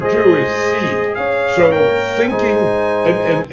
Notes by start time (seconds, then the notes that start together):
0.00 G#3 G#4 C5 D#5
1.14 C#4 C#5 F5
1.70 A#3 A#4 G5
2.28 G#3 D#4 C5 G#5